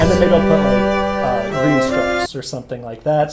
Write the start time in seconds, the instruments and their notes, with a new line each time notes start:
0.00 double bass G3, cello G4, horn B4, violin D5
1.51 double bass C4, horn C5, violin E5
1.87 cello F4, horn D5, violin F5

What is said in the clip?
And then maybe I'll put like uh, green stripes or something like that.